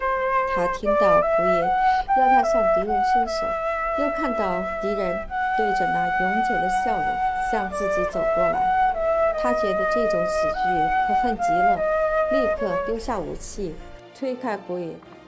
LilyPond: \new Staff \with { instrumentName = "flute" } { \time 4/4 \tempo 4 = 148 c''2 d''4 e''4 | fis''4 g''4 e''4 fis''4 | e''1~ | e''4 fis''2.~ |
fis''2. d''4 | e''4 fis''4 e''4 dis''4~ | dis''2 fis''2 | f''4 dis''2 cis''4 | }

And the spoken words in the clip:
他听到古野要他向敌人伸手。又看到敌人对着那永久的笑容向自己走过来，他觉得这种喜剧可恨极了，立刻丢下武器，推开古野，